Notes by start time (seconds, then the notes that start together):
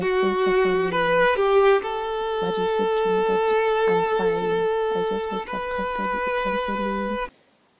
0.00 F#4
0.91 B4
1.36 G4
1.82 A4
5.47 B4